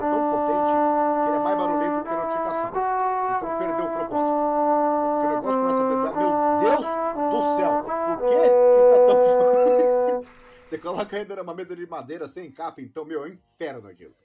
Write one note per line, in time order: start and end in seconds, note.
0.00 2.04 D4
2.04 2.72 E4
2.74 3.42 F#4
3.42 4.10 E4
4.10 5.42 D4
5.42 6.11 C4
6.14 6.81 D4
6.81 7.15 E4
7.15 7.83 D4
7.86 8.18 E4
8.18 10.23 B3